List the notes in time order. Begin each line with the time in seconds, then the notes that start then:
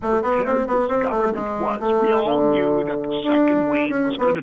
0.02 A3
0.22 B3
0.45 C4
0.67 B3
0.88 C4
1.10 A3
1.34 G#3
1.79 A3
2.23 D3
3.23 D4
3.89 C#4
4.18 B3